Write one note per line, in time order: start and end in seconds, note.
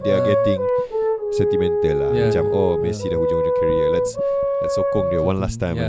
0.00 0.56 C#5
0.56 0.86 B4
0.90 1.18 A4
1.18 2.96 G#4
2.99 4.13 B4
4.13 5.32 C#5